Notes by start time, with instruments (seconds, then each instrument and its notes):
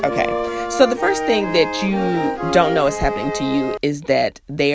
0.00 double bass A#3, saxophone F4, viola D5, flute D5
0.47 flute F5
0.96 saxophone D#4, double bass D#4, viola A#4, flute G5
1.41 double bass G#3, viola C5, flute G#5
1.90 double bass A#3, saxophone C#4, viola A#4, flute G5
2.12 double bass C4, saxophone D#4
2.36 double bass C#4, saxophone F4, viola G#4, flute F5
2.59 saxophone G4, viola A#4
2.84 double bass G#3, saxophone G#4, viola C5, flute D#5